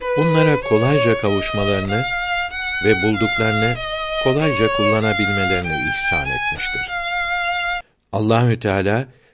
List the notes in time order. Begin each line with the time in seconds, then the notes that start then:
0.00 B4
0.62 C#5
1.24 D#5
1.88 F5
2.50 F#5
3.12 F5
3.75 D#5
4.41 C#5
5.00 F5
5.63 G5
6.25 G#5
6.57 F#5
6.88 F5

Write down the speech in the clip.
bunlara kolayca kavuşmalarını ve bulduklarını kolayca kullanabilmelerini ihsan etmiştir. Allahü Teala